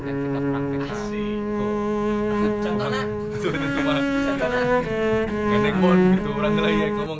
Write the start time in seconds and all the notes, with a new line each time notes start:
0.00 C#3
0.88 G#3
3.53 C#4
4.39 B3
4.84 A3
5.29 G#3
5.73 F#3
6.18 G#3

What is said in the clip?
Dan kita praktekkan. Oh. Contohnya, Tuh contohnya? Gandeng bon gitu orang ngelayek ngomong.